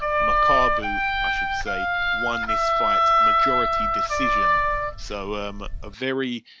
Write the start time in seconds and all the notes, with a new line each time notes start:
0.00 D5
0.81 G5
1.65 F5
2.47 E5
4.09 D5